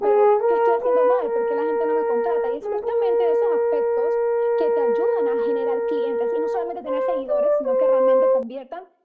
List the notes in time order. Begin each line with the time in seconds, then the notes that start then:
0.01 G#4
0.40 A#4
0.81 B4
1.20 A#4
2.61 G#4
2.82 A#4
6.85 C5
7.28 D5
7.64 C5